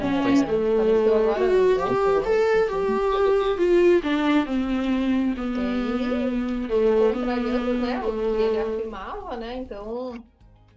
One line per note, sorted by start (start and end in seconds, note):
0.00 0.44 C#4
0.47 1.36 A3
1.36 1.78 F#4
1.78 2.23 G4
2.25 2.68 A4
2.68 3.57 G4
3.57 4.02 F4
4.03 4.45 D4
4.45 5.34 C4
5.36 6.69 B3
6.69 7.13 A3
7.13 8.01 B3
8.01 8.89 A3